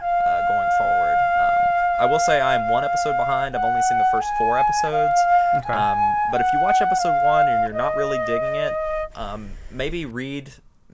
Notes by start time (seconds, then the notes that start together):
0.00 F5
3.50 F#5
4.19 G#5
4.91 F5
5.62 G#5
6.31 F#5
6.99 F5
7.71 D#5